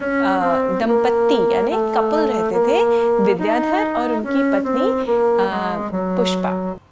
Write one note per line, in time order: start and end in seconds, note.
0.00 0.40 C#4
0.40 0.82 C4
0.87 1.69 A#3
1.69 2.52 A3
2.52 3.36 A#3
3.38 4.23 D#4
4.23 4.63 C#4
4.63 5.06 C4
5.06 5.48 A#3
5.50 5.91 G#3
5.91 6.75 F#3